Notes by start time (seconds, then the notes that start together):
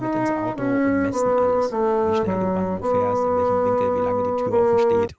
0.00 D#4
0.56 C#4
1.12 B3
1.71 A3
2.25 F#3
2.80 B3
4.50 A#3